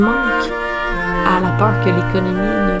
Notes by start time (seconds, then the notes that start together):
0.00 A#3 D4 F4 A#4
0.23 D#4 C5
0.48 F4 A#4 D5
0.93 F3 A4 C5
1.16 D#4
1.39 A#2 D4 F4 A#4
2.33 A#3 G4 D5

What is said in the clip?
manque, à la peur que l'économie ne